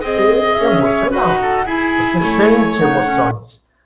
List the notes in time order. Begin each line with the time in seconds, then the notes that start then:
0.00 C4 G#4 D#5
0.53 C#4 E5
0.85 C#5
1.10 D#4 F#4 B4 F#5
1.42 A4
1.65 E4 G#4 G#5
2.23 A3 C#5
2.79 D#4 F#5
3.05 C#4